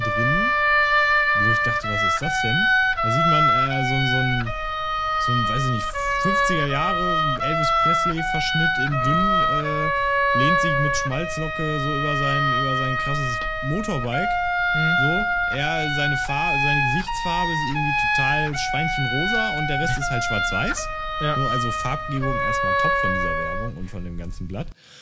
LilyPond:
\new Staff \with { instrumentName = "oboe" } { \time 4/4 \tempo 4 = 81 d''2~ d''8 e''8 fis''4 | e''4 fis''4 dis''2 | cis''4 dis''4 e''4 fis''4 | dis''4 cis''2 dis''4~ |
dis''2. f''4~ | f''4 fis''4 gis''4 ais''4 | gis''4 fis''2 f''4 | dis''2 cis''2 | }